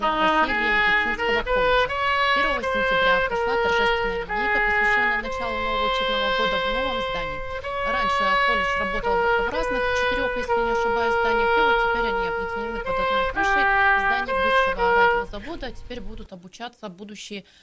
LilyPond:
\new Staff \with { instrumentName = "oboe" } { \time 4/4 \tempo 4 = 126 dis'4 gis'4. ais'8 b'4 | cis''4. c''4. ais'4~ | ais'4 gis'2 c''4~ | c''1 |
cis''2. ais'4 | b'2 ais'2~ | ais'2. c''4 | g'2 c''4 ais'4 | }